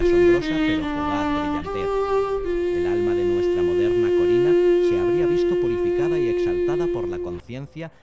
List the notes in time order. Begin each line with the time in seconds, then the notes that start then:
0.00 F4
0.41 D#4
0.81 D4
1.64 G4
2.44 F4